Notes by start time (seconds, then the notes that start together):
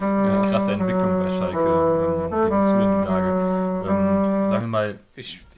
0.00 G3
0.78 F#3
1.52 E3
2.30 A3
2.49 G3
3.07 F#3
3.86 G3